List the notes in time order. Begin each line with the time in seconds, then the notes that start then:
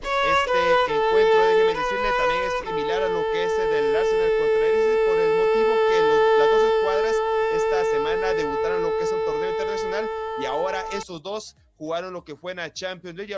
0.04 C#5
0.47 B4
0.88 A4
1.74 B4
2.65 A4